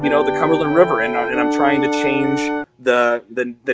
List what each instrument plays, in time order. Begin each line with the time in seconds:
0.00 tuba B3, trombone D4, horn G4, trumpet G5
0.65 tuba C#4, trombone E4, horn A4
1.32 tuba D4, trombone D4, trumpet F#5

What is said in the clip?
you know the Cumberland River, and uh, and I'm trying to change the the the